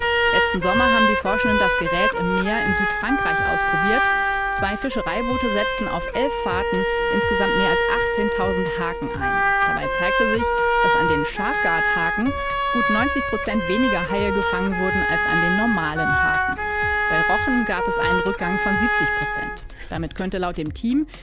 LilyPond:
\new Staff \with { instrumentName = "oboe" } { \time 4/4 \tempo 4 = 98 ais'4 c''4 b'4 c''8 ais'8 | gis'4 g'2. | c''2 ais'2~ | ais'2. g'4 |
c''4 ais'4. gis'4. | cis''2 c''4 ais'4 | gis'2 fis'4 gis'4~ | gis'4 ais'4 gis'2 | }